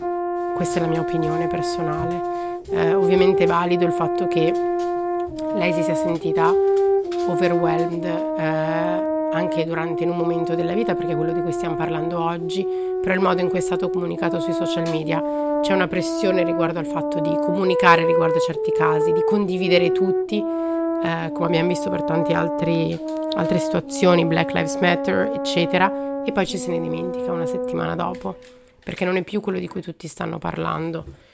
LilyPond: \new Staff \with { instrumentName = "horn" } { \time 4/4 \tempo 4 = 68 f'2. g'4 | f'2 dis'4 g'4 | f'4 dis'2 f'4~ | f'2 fis'2 |
e'4 d'4 e'4 d'4 | b'4 a'4 fis'4 e'4 | d'2 dis'4 cis'4~ | cis'2 b2 | }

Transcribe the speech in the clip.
questa è la mia opinione personale. Uh, ovviamente è valido il fatto che lei si sia sentita overwhelmed uh, anche durante in un momento della vita, perché è quello di cui stiamo parlando oggi, però il modo in cui è stato comunicato sui social media c'è una pressione riguardo al fatto di comunicare riguardo a certi casi, di condividere tutti, uh, come abbiamo visto per altri altre situazioni, Black Lives Matter, eccetera, e poi ci se ne dimentica una settimana dopo, perché non è più quello di cui tutti stanno parlando.